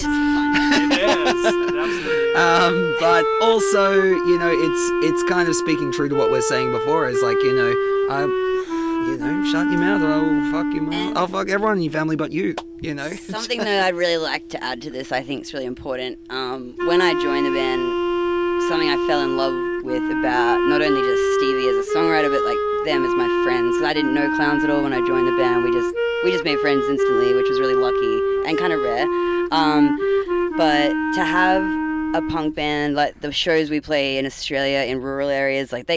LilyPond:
\new Staff \with { instrumentName = "clarinet" } { \time 4/4 \tempo 4 = 59 d'4 f'4 ais'4 a'8 g'8 | f'2 a'4 g'4 | fis'8 e'8 d'2 e'4~ | e'1~ |
e'8 f'2. dis'8 | f'8 g'4 gis'4 f'4 dis'8~ | dis'8 f'4 ais'8 gis'8 g'4. | gis'8 f'8 d'8 g'16 f'16 dis'2 | }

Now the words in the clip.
It's just funny. It is. It absolutely is. um, but also, you know, it's it's kind of speaking true to what we're saying before. Is like, you know, I, you know, shut your mouth, or I'll fuck your mom. I'll fuck everyone in your family but you. You know. Something that I'd really like to add to this, I think, is really important. Um, when I joined the band, something I fell in love with about not only just Stevie as a songwriter, but like them as my friends. Because I didn't know clowns at all when I joined the band. We just we just made friends instantly, which was really lucky and kind of rare. Um, but to have a punk band like the shows we play in Australia in rural areas like they